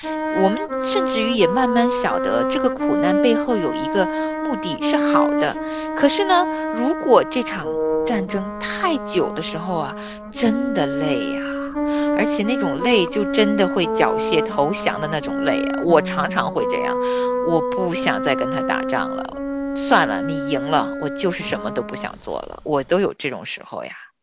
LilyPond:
\new Staff \with { instrumentName = "bassoon" } { \time 4/4 \tempo 4 = 87 dis'4 c'4 b4 c'4 | d'4 dis'2 d'4 | dis'2. dis4 | gis2. cis'4~ |
cis'4 d'4 cis'8 b8 cis'4 | a4 gis4 cis'4 fis4 | b2 c'2 | cis'2. gis4 | }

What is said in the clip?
我们甚至于也慢慢晓得这个苦难背后有一个目的是好的。可是呢，如果这场战争太久的时候啊，真的累呀。而且那种累，就真的会缴械投降的那种累啊！我常常会这样，我不想再跟他打仗了，算了，你赢了，我就是什么都不想做了，我都有这种时候呀。